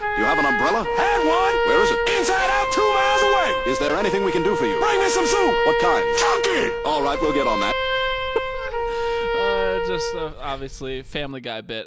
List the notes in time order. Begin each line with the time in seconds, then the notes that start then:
0.00 G#4
0.83 A#4
2.39 C5
3.98 A#4
7.13 C5
8.71 A#4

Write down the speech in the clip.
Do you have an umbrella? Had one! Where is it? Inside out, two miles away! Is there anything we can do for you? Bring me some soup! What kind? Chunky! All right, we'll get on that. Uh, just uh, obviously Family Guy bit.